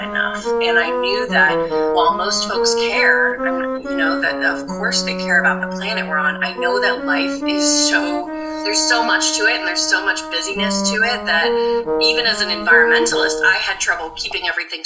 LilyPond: \new Staff \with { instrumentName = "bassoon" } { \time 4/4 \tempo 4 = 142 gis4 ais4 b4 fis8 e8 | dis4 gis4 ais4 b4 | c'4 cis'4 cis4 fis4~ | fis2.~ fis8 b8~ |
b8 cis'4 d'2 dis'8~ | dis'1~ | dis'4 g4 gis4 ais4 | dis4 gis4 ais4 dis4 | }